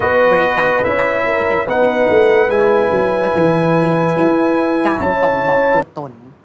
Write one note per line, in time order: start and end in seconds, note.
0.00 0.83 B3
0.00 0.82 F#4
0.00 1.24 B4
0.00 0.84 D#5
0.83 1.66 C#4
0.83 1.67 E4
0.83 1.67 E5
1.25 1.66 A#4
1.66 2.08 B3
1.66 2.49 D#4
1.66 5.01 B4
1.66 2.50 F#5
2.09 2.48 A3
2.48 2.89 G#3
2.48 5.82 E4
2.48 5.00 G#5
2.90 3.32 F#3
3.35 4.15 E3
4.15 4.99 E4
4.99 5.82 C#4
4.99 5.82 C#5
4.99 5.82 A5